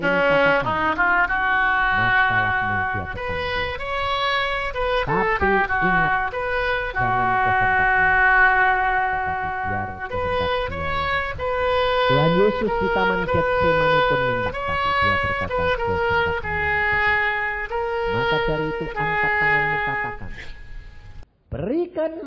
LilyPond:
\new Staff \with { instrumentName = "oboe" } { \time 4/4 \tempo 4 = 95 cis'4 dis'8 f'8 fis'2~ | fis'4 b'4 cis''4. b'8 | a'8 g'8 fis'4 b'4 fis'4~ | fis'1 |
b'4 cis''4 b'2 | ais'4 b'2 cis''4~ | cis''8 b'8 ais'4 gis'2 | ais'2 gis'2 | }